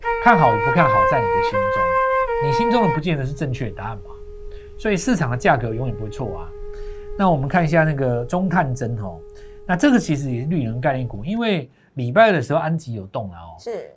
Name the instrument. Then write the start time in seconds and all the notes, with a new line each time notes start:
flute
0.03 A#4
0.76 C5
1.13 A#4
1.52 C5
2.26 A#4
3.01 G#4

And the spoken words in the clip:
看好与不看好在你的心中，你心中的不见得是正确的答案嘛。所以市场的价格永远不会错啊。那我们看一下那个中探针哦，那这个其实也是绿能概念股，因为礼拜二的时候安吉有动了哦，是。